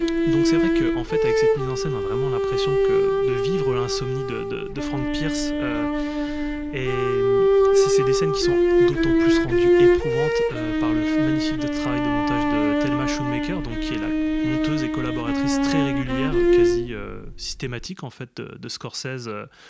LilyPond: \new Staff \with { instrumentName = "viola" } { \time 4/4 \tempo 4 = 114 e'2 a'4 g'4~ | g'1~ | g'4 d'2.~ | d'4 g'2. |
f'4 e'4 f'4 ais'4 | dis'2 d'2~ | d'2 dis'2~ | dis'4 cis'4. c'8 f'4 | }